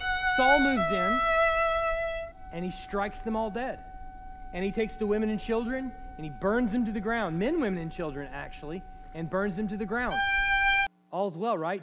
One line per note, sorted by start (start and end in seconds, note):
0.00 0.76 F#5
0.76 2.31 E5
2.31 10.11 F#5
10.11 10.87 G5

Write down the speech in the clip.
Saul moves in and he strikes them all dead. And he takes the women and children and he burns them to the ground. Men, women, and children, actually, and burns them to the ground. All's well, right?